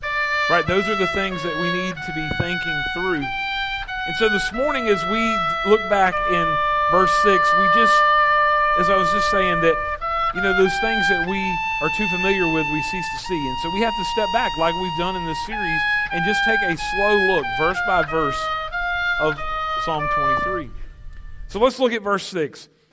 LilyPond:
\new Staff \with { instrumentName = "oboe" } { \time 4/4 \tempo 4 = 93 d''4 e''4 cis''4 fis''4~ | fis''4 g''4 fis''4 e''4~ | e''4. d''2~ d''8~ | d''2.~ d''8 e''8 |
f''8 g''4 a''2~ a''8~ | a''8 ais''2.~ ais''8 | gis''4 g''4 gis''4 g''8 f''8 | dis''4 f''4 dis''4 d''4 | }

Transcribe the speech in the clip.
Right? Those are the things that we need to be thinking through. And so this morning, as we look back in verse 6, we just, as I was just saying, that, you know, those things that we are too familiar with, we cease to see. And so we have to step back, like we've done in this series, and just take a slow look, verse by verse, of Psalm 23. So let's look at verse 6.